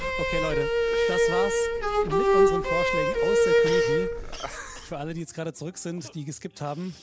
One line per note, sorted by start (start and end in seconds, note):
0.00 0.51 C5
0.51 1.81 A#4
1.81 2.07 G#4
2.10 2.62 G4
2.63 3.14 C5
3.14 4.19 A#4